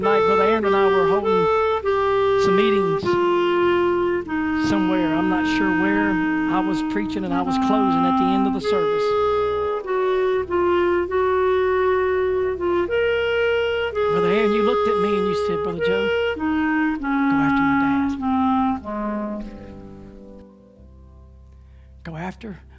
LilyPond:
\new Staff \with { instrumentName = "clarinet" } { \time 4/4 \tempo 4 = 99 a'4 g'4 a'4 g'4~ | g'4 f'2 dis'4~ | dis'1 | cis'16 c'2 gis'4.~ gis'16~ |
gis'16 fis'4 f'4 fis'4.~ fis'16~ | fis'8. f'8 ais'4.~ ais'16 gis'4~ | gis'2 ais'4 dis'4 | cis'2 c'4 gis4 | }